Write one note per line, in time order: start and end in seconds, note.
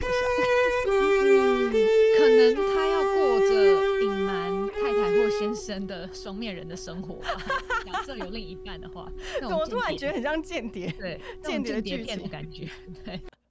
0.01 0.85 B4
0.85 1.71 G4
1.72 2.56 A4
2.56 4.70 G4
4.73 5.58 G#4
5.58 13.29 F#4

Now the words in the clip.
我想，嗯，可能他要过着隐瞒太太或先生的双面人的生活吧。假设有另一半的话，怎么突然觉得很像间谍？对， 间谍片的感觉，对。